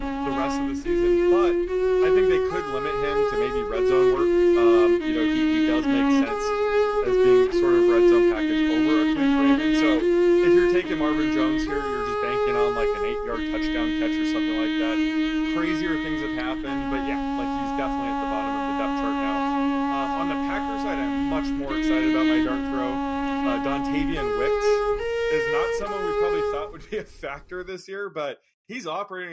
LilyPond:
\new Staff \with { instrumentName = "viola" } { \time 4/4 \tempo 4 = 72 cis'4 f'4 fis'4 gis'4~ | gis'8 fis'8 f'4 dis'4 cis'8 gis'8~ | gis'8 fis'8 f'4 dis'4 cis'8 dis'8 | f'4 dis'4 gis'2 |
dis'1 | cis'1~ | cis'2 dis'4 cis'4~ | cis'4 gis'4 ais'4 gis'4 | }